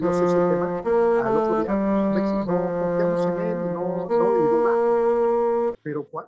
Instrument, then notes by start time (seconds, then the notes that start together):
bassoon
0.01 F3
0.84 A#3
1.23 A3
1.67 G3
2.45 F3
4.08 A#3